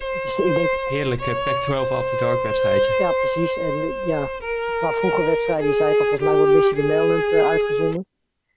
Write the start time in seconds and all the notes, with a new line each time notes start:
0.00 C5
1.18 C#5
1.76 C5
4.40 A#4
5.60 G#4
6.19 G4
6.75 G#4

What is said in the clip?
Dus ik denk dat... Heerlijke Pac-12 after dark wedstrijdje. Ja, precies. En ja, qua vroege wedstrijden, je zei het al, volgens mij wordt Michigan Maryland uh, uitgezonden.